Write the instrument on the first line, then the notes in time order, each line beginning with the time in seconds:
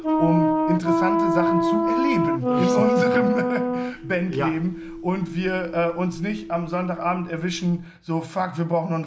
saxophone
0.00 D#4
0.80 E4
2.39 B3
3.93 E4